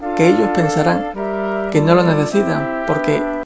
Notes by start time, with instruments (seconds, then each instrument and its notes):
0.00 bassoon D4, clarinet F4, oboe A4, flute F5
0.59 clarinet A4
1.13 bassoon G3, clarinet G4, oboe A#4, flute E5
1.73 clarinet F4, oboe A4, flute D5
2.30 bassoon C4, clarinet E4, oboe G4, flute E5
2.87 bassoon B3, clarinet D4